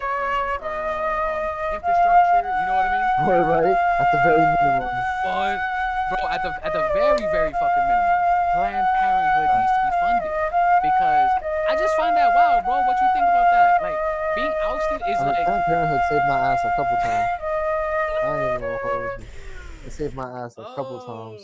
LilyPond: \new Staff \with { instrumentName = "flute" } { \time 4/4 \tempo 4 = 100 cis''4 dis''2 f''4 | fis''2 f''2 | fis''2. dis''8 d''8 | dis''8 f''2 fis''4.~ |
fis''8 f''8 dis''8 f''8 fis''4 dis''4 | f''4 fis''4 f''4 dis''4~ | dis''4 f''2.~ | f''4 dis''2 cis''4 | }